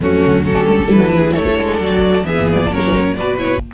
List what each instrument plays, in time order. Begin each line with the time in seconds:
0.01 cello F#3, viola A3, violin C#4 F#4
0.43 viola C#4, violin F#4 A4
0.67 violin A4
0.88 cello E3, viola E4, violin B4
1.17 violin G#4
1.33 cello A3, violin A4 C#5
1.58 cello G#3
1.79 cello F#3, viola F#4, violin D5
2.23 cello E3, viola B3, violin G#4 E5
2.52 violin D5
2.69 cello F#3, viola C#4, violin A#4 C#5
3.14 cello B2, viola F#4, violin B4 D5
3.37 viola E4, violin C#5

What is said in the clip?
なんか今に至るみたいな感じで